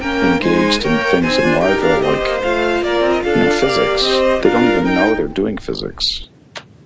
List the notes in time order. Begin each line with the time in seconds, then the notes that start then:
0.00 A#3 C#4 A#4 G5
0.39 G#3 D#4 C5 G#5
0.79 A#3 A#4 C#5 G5
1.21 C4 D#4 C5 G#5
1.40 D4 F4
1.59 D#4 G4 A#4 G5
1.80 D4 F5
2.00 C4 C5 D#5
2.22 A#3
2.42 A3 F4 F5
2.82 A#3 A#4 D5
3.00 C4
3.12 D#5
3.23 D4 A4 F5
3.61 A#3 G4 D5
4.00 C4 D#5
4.06 C5
4.42 D4 F4 A#4 F5
4.83 D#4 G5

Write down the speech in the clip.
engaged in things in Whyville like you know physics. They don't even know they're doing physics.